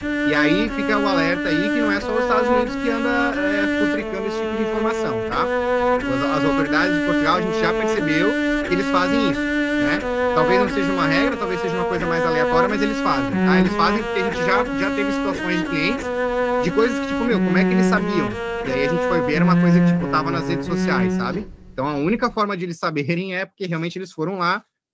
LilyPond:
\new Staff \with { instrumentName = "cello" } { \time 4/4 \tempo 4 = 90 d'4 cis'4 d'4 b4 | cis'4 d'4 a2 | b4 cis'4 d'4 a4 | d'4 cis'4 d'4 b4 |
cis'4 ais4 b4 cis'4 | fis8 gis8 ais8 b8 cis'4 dis'8 cis'8 | b4 cis'4 fis4 gis8 ais8 | b4 f4 cis4 fis4 | }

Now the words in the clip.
E aí fica o alerta aí que não é só os Estados Unidos que anda é, futricando esse tipo de informação, tá? As, as, autoridades de Portugal, a gente já percebeu que eles fazem isso, né? Talvez não seja uma regra, talvez seja uma coisa mais aleatória, mas eles fazem, tá? Eles fazem porque a gente já, já teve situações de clientes de coisas que, tipo, meu, como é que eles sabiam? E aí a gente foi ver uma coisa que, tipo, tava nas redes sociais, sabe? Então a única forma de eles saberem é porque realmente eles foram lá